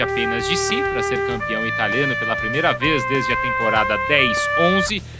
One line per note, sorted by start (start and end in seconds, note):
0.01 1.39 G4
1.39 2.79 D5
2.80 4.17 C5
4.17 4.87 D5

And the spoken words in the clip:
apenas de si para ser campeão italiano pela primeira vez desde a temporada 10-11,